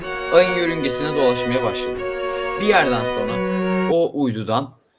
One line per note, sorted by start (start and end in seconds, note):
0.00 0.64 A#3
0.00 3.92 F#4
0.00 0.64 C#5
0.00 0.65 F#5
0.64 1.94 B3
0.64 1.94 B4
0.64 1.96 D#5
1.97 2.62 A#3
1.97 2.61 C#5
1.97 2.96 C#5
2.61 3.27 B3
2.61 3.27 D#5
2.97 3.60 B4
3.27 3.92 F#3
3.27 3.92 C#5
3.60 3.92 A#4